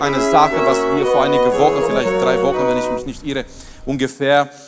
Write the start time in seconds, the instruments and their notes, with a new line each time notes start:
0.00 bassoon C#4, trombone E4, violin G#4 E5
0.50 bassoon A#3, trombone C#4, violin F#4
1.02 trombone B3, bassoon B3, violin D#5
1.50 bassoon E3, violin G#4 C#5
1.79 trombone A#3
1.88 trombone G#3
2.01 bassoon F#3, trombone A#3, violin F#4
2.51 bassoon B2, trombone D#4, violin B4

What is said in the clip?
eine Sache, was wir vor einigen Wochen, vielleicht drei Wochen, wenn ich mich nicht irre, ungefähr,